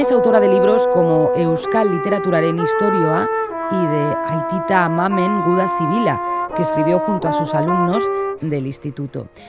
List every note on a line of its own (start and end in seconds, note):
0.00 1.63 B3
1.63 2.56 G4
2.57 3.49 A4
3.49 5.10 E4
5.10 6.49 F4
6.51 7.21 D#4
7.23 7.46 D4
7.46 7.66 D#4
7.66 7.90 F4
7.90 8.37 G4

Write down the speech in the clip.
es autora de libros como Euskal Literaturaren Historioa y de Aitita Amamen Guda Sibila, que escribió junto a sus alumnos del instituto.